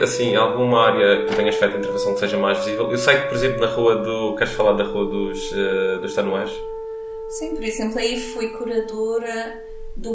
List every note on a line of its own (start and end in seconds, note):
0.00 1.11 B4
1.11 1.66 A4
1.68 2.23 B4
2.23 4.45 C#5
4.45 10.01 A4